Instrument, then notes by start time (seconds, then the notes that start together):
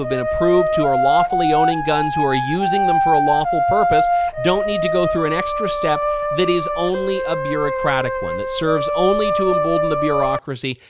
flute
0.00 D#5
0.83 F5
1.28 F#5
1.70 G#5
2.58 G5
3.43 F5
4.32 D#5
5.17 D5
6.92 C5
8.65 D5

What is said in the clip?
have been approved, who are lawfully owning guns, who are using them for a lawful purpose, don't need to go through an extra step that is only a bureaucratic one, that serves only to embolden the bureaucracy